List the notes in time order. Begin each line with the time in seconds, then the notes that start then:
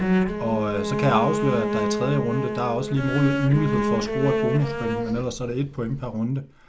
0.00 F#3
0.27 G#3
2.96 C#4
3.52 G#3
4.06 A3
4.60 A#3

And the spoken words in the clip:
og øh, så kan jeg afsløre, at der i tredje runde, der er også lige mulighed for at score et bonuspoint, men ellers så er det et point per runde.